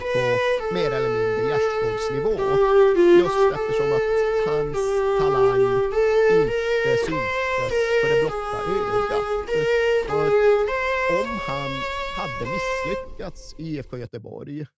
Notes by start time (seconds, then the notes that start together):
0.00 B4
0.59 A4
2.38 G4
2.95 F4
3.24 G4
3.54 A4
4.73 G4
5.92 A4
6.48 A#4
7.11 C5
7.70 A#4
8.28 G#4
9.47 A#4
10.08 G#4
10.67 C5
11.24 C#5
12.44 C5